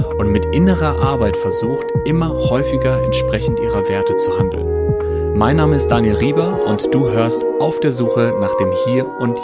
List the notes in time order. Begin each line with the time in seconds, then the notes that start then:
0.00 A#4
2.28 C5
3.41 A#4
4.53 G#4
6.81 A#4
7.95 C5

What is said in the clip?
und mit innerer Arbeit versucht, immer häufiger entsprechend ihrer Werte zu handeln. Mein Name ist Daniel Rieber und du hörst auf der Suche nach dem Hier und